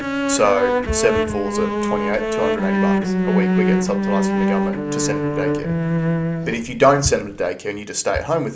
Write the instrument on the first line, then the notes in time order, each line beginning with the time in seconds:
cello
0.00 C#4
0.40 B3
0.85 A3
1.27 G#3
2.15 A3
2.58 G3
3.03 F#3
3.86 G3
4.75 D3
5.63 E3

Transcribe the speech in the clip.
So seven fours are 28, 280 bucks a week. We're getting subsidised from the government to send him to daycare. But if you don't send him to daycare and you just stay at home with